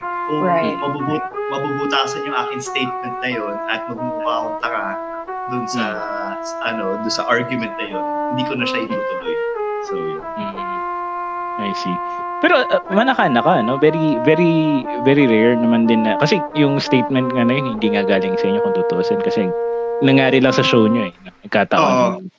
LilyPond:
\new Staff \with { instrumentName = "trombone" } { \time 4/4 \tempo 4 = 91 f'4. fis'8 gis'2 | fis'4 e'4 dis'4 e'4 | fis'4 e'2. | d'4 c'8 c''8 ais'8 gis'8 g'8 e'8 |
f'2.~ f'8 e'8 | f'4 dis'4. d'8 dis'4 | d'4 dis'8 d'8 c'4 ais4~ | ais2. c'4 | }